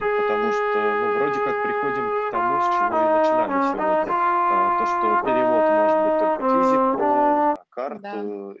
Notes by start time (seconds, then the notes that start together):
0.01 G#4
2.33 F4
2.91 D#4
3.47 C#4
3.78 D#4
4.07 F4
5.25 D#4
6.39 C4
6.98 D4